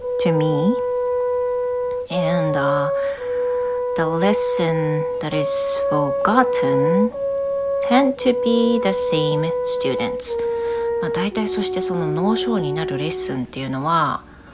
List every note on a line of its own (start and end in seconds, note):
0.00 2.10 B4
2.10 3.15 C#5
3.17 5.28 B4
5.28 6.31 C#5
6.31 7.10 B4
7.11 8.16 C#5
8.17 10.26 B4
10.26 11.31 A#4
11.31 13.42 F#4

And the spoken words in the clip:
to me and、uh, the lesson that is forgotten tend to be the same students まあ、大体そしてその脳症になるレッスンっていうのは